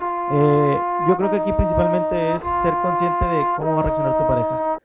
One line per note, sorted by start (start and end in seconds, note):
0.00 1.19 F4
1.19 2.39 D#4
2.40 3.60 F4
3.61 4.78 D#4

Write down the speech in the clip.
Eh, yo creo que aquí principalmente es ser consciente de cómo va a reaccionar tu pareja.